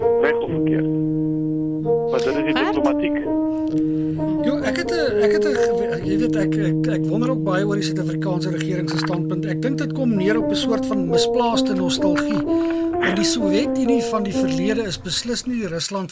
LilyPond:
\new Staff \with { instrumentName = "tuba" } { \time 4/4 \tempo 4 = 130 ais4 dis2. | ais4 dis'4 d'4 dis'4 | dis4 dis'8 d'8 c'8 ais8 gis4 | ais4 dis2.~ |
dis1~ | dis2 dis'8 d'8 c'4 | ais4 c'4 d'4 e'4 | f'8 e'8 d'8 c'8 ais4 c'4 | }